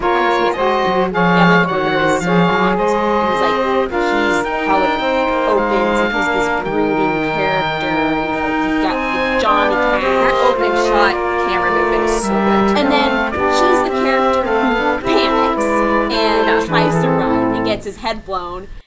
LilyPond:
<<
  \new Staff \with { instrumentName = "oboe" } { \time 4/4 \tempo 4 = 108 cis''4 dis''4 f''4 fis''4 | f''4 dis''2 f''4 | g''2 f''2 | g''1 |
gis''4 g''8 f''8 dis''4 f''8 dis''8 | d''2 e''4 f''4 | d''4 e''4 f''4 e''4 | d''4 c''4 b'8 a'4. | }
  \new Staff \with { instrumentName = "saxophone" } { \time 4/4 ais'4 c''4 cis''4. c''8 | cis''4 c''2 ais'4~ | ais'4 c''2 ais'4~ | ais'1 |
c''4 d''4 c''2 | ais'2. a'4 | g'2 a'4 g'8 a'8 | b'4 a'4 gis'4 e'4 | }
  \new Staff \with { instrumentName = "saxophone" } { \time 4/4 f'4 fis'4 gis'4 fis'4 | gis'2~ gis'8 g'8 f'4 | dis'2. d'4 | dis'1~ |
dis'4 d'4 g'4 f'4~ | f'2 g'4 c'4 | d'4 c'4. d'8 e'4~ | e'2 d'8 c'4. | }
  \new Staff \with { instrumentName = "cello" } { \time 4/4 ais4 gis8 fis8 f4 dis4 | f8 fis8 gis4 c'4 d'4 | dis'8 d'8 c'8 ais8 gis4 ais4 | dis2. dis'4 |
c'4 b4 c'8 ais8 a4 | ais4 a4 g4 a4 | b4 c'4 a8 b8 c'4 | gis4 a4 e4 a,4 | }
>>